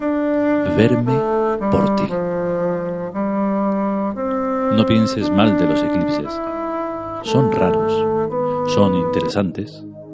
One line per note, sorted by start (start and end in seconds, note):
0.00 1.03 D4
1.05 1.57 A3
1.59 2.08 G3
2.08 3.12 F3
3.13 4.14 G3
4.14 5.18 C4
5.19 6.23 D4
6.23 7.25 E4
7.25 8.28 A3
8.28 9.32 B3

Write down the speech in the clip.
verme por ti. No pienses mal de los eclipses. Son raros, son interesantes,